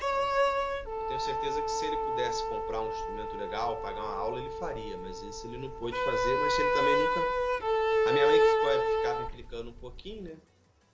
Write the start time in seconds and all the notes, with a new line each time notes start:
0.00 C#5
0.85 A4
5.92 B4
7.60 A4